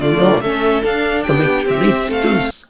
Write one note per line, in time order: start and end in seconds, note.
0.00 0.41 D3
0.00 0.42 A3
0.00 0.42 F4
0.00 0.40 D5
0.40 0.83 A3
0.40 0.82 C#4
0.40 1.25 A4
0.40 0.82 E5
0.82 1.65 D4
0.82 1.26 D4
0.82 1.23 F5
1.23 1.65 B3
1.23 2.08 G4
1.23 1.64 G5
1.65 2.07 C4
1.65 2.51 C4
1.65 2.10 E5
2.08 2.51 A3
2.08 2.49 A4
2.08 2.51 F5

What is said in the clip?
lag som i Kristus